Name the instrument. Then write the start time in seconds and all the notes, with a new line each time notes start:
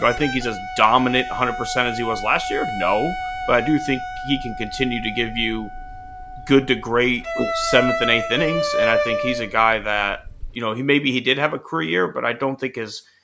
violin
0.00 F#5
0.21 G5
0.40 F#5
7.24 E5
8.35 D5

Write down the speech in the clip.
Do I think he's as dominant 100% as he was last year? No, but I do think he can continue to give you good to great seventh and eighth innings, and I think he's a guy that you know he maybe he did have a career year, but I don't think his